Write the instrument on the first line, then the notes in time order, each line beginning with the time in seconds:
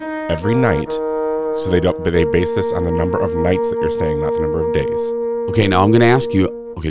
bassoon
0.00 D#4
0.41 A#3
0.85 D#3
2.12 A#3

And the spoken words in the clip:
every night. So they don't, but they base this on the number of nights that you're staying, not the number of days. Okay. Now I'm going to ask you. Okay.